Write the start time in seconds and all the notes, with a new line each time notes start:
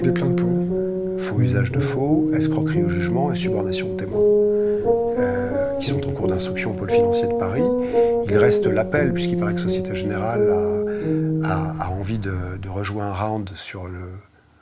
0.00 F3
0.68 F#3
1.35 B2
1.73 C#3
2.07 D#3
2.73 F3
3.42 F#3
4.11 G#3
4.84 A#3
5.15 B3
5.51 C#4
5.86 C#3
6.21 F#3
6.88 A#3
7.56 B3
7.92 A#3
8.29 G#3
8.61 F#3
8.96 F3
9.65 F#3
10.33 G#3
11.01 D#3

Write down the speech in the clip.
Des plaintes pour Faux usage de faux, escroquerie au jugement et subornation de témoins. qui sont en cours d'instruction au pôle financier de Paris. Il reste l'appel, puisqu'il paraît que Société Générale a, a, envie de, de, rejouer un round sur le,